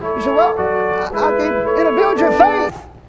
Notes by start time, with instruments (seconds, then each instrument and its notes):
0.00 tuba A3, trombone E4, horn A4, trumpet C#5
0.56 tuba F#3, trombone F#4, trumpet D5
1.10 tuba G#3, trombone E4, horn B4, trumpet B4
1.64 tuba A3, trumpet C#5
1.92 horn A4
2.16 tuba B3, trombone D4, trumpet D5
2.44 horn G#4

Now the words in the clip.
You say, Well, I, can, it'll build your faith.